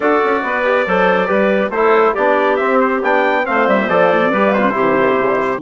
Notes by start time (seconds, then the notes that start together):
0.00 D4 F#4 A4 D5
0.23 C#4
0.43 B3 B4
0.64 G4
0.87 F#3 A4 C5
1.26 G3 G4 B4
1.70 A3 E4 A4 C5
2.12 B3 D4 G4 D5
2.56 C4 E5
2.80 C5
3.02 B3 D4 G5
3.44 A3 C4 C5 F5
3.67 G3 E5
3.88 F3 A4 D5
4.30 G3 G4 B4
4.53 F4 C5
4.71 C3 E4 G4